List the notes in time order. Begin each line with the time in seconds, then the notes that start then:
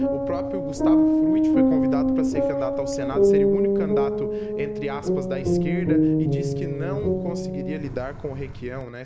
0.00 C#4
0.79 D#4
1.53 C4
2.34 C#4
3.15 G3
3.87 G#3
5.05 F#3
5.44 F3
5.85 D#3
6.24 C#3
7.03 F#3